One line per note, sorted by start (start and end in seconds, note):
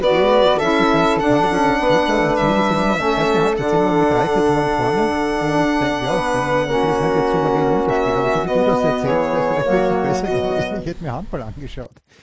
0.00 0.60 B3
0.00 0.60 F#4
0.00 0.57 B4
0.00 0.58 D5
0.57 1.20 C#4
0.57 1.20 E4
0.57 1.76 A4
0.57 1.18 E5
1.19 1.50 D4
1.19 2.96 D4
1.19 2.36 F#5
1.50 1.79 C#4
1.79 2.08 B3
1.79 2.98 B4
2.08 2.37 A3
2.36 2.97 G3
2.36 3.55 E5
2.96 3.58 A3
2.96 3.56 C#4
2.96 6.07 A4
3.57 5.35 D3
3.57 6.67 D4
3.57 7.88 F#5
5.35 6.09 D4
6.07 6.67 B3
6.07 6.66 B4
6.67 8.45 A#3
6.67 8.45 C#4
6.67 9.04 F#4
7.88 8.47 E5
8.46 9.06 B3
8.46 9.61 B3
8.46 9.06 D#5
9.04 9.66 E3
9.04 9.63 G#4
9.04 10.23 C#5
9.61 10.26 F#3
9.61 10.21 A#3
9.61 10.85 F#4
10.23 10.86 B2
10.23 10.83 F#3
10.23 10.83 D#5